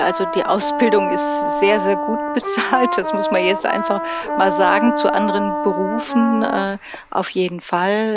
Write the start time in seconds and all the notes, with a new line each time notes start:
0.00 E4
0.60 D4
2.43 G4
2.71 F4
3.01 D#4
3.65 E4
4.26 D4
6.07 C#4